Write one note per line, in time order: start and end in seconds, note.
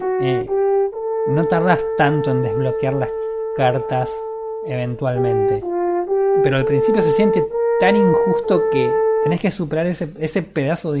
0.00 0.46 F#4
0.47 0.92 G4
0.92 5.13 A4
5.13 5.60 G4
5.61 6.06 F4
6.06 6.53 G4
6.59 7.50 A4
7.50 8.43 A#4
8.43 9.37 A4